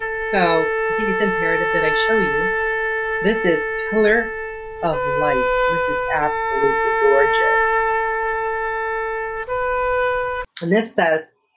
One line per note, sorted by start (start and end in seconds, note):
0.00 4.89 A4
4.92 6.20 B4
6.20 9.46 A4
9.47 10.45 B4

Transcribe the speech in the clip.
so I think it's imperative that I show you. This is Pillar of Light. This is absolutely gorgeous. And this says,